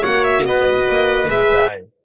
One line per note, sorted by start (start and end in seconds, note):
0.00 0.46 A#3
0.00 1.28 F#4
0.00 0.41 C#5
0.00 0.23 F#5
0.23 0.44 E5
0.45 0.88 B3
0.45 1.68 B4
0.45 1.27 D#5
0.88 1.27 A#3
1.27 1.68 G#3
1.27 1.68 G#4
1.27 1.68 E5